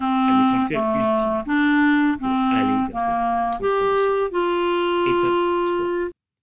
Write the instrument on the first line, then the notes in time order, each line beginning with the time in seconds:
clarinet
0.00 C4
0.72 A3
1.45 D4
2.18 C4
2.91 A#3
3.60 G4
4.30 F4